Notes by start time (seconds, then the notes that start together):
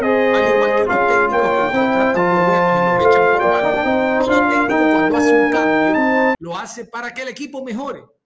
0.00 C4 G#4 C5 D#5
0.44 G#3
0.86 C#4 F4 G#4 F5
1.30 A#3 C#5 G5
1.71 C4 E4 C5
2.14 F3 F4 A5
3.00 A3 F5
3.39 A#3 D5 G5
3.62 D#4
3.75 D4
3.83 C4 D#4 C5
4.26 D4 F4 F5
4.48 A#4
4.69 D#4 G5
5.11 A#3 D4 G#5
5.51 D#4 G5
5.93 C4 C5 A5